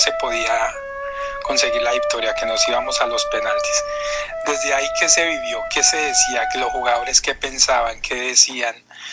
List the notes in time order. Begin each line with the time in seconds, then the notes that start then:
0.00 E5
0.72 C#5
1.44 D5
2.16 E5
2.83 D5
4.29 E5
5.71 F#5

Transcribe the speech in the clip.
se podía conseguir la victoria, que nos íbamos a los penaltis. Desde ahí, ¿qué se vivió? ¿Qué se decía? ¿Que los jugadores qué pensaban? ¿Qué decían?